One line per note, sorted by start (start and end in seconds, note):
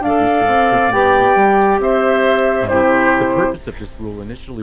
0.00 0.44 D4
0.00 0.92 A4
0.00 1.81 D5
0.00 0.91 F5
0.47 0.91 C4
0.91 1.35 B3
0.91 2.68 G4
0.91 1.79 G5
1.35 1.79 G3
1.79 2.67 C4
1.79 2.69 C5
1.79 2.67 E5
2.67 3.56 C3
2.67 3.56 E4
2.67 3.57 G4
2.67 3.55 C5